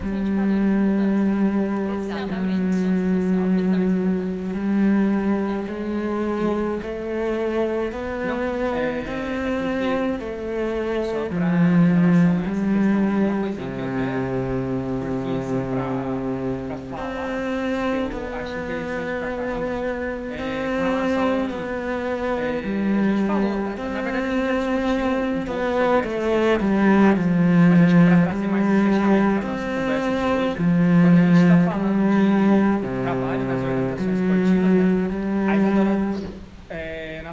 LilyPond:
\new Staff \with { instrumentName = "cello" } { \time 4/4 \tempo 4 = 53 g2 fis2 | g4 gis4 a4 b4 | c'4 a4 f4 g4 | c2. c'4 |
b2 c'4 b4 | g4 c'4. b8 a8 g8 | f4 g4 c'4 f4 | g4 c4 fis4 g4 | }